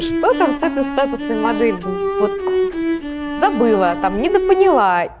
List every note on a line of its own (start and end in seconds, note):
0.00 0.29 E4
0.30 0.60 D4
0.60 1.18 C#4
1.18 1.78 D4
1.82 2.39 G4
2.39 2.69 F#4
2.73 3.00 E4
3.00 4.19 D4
4.19 4.79 F#4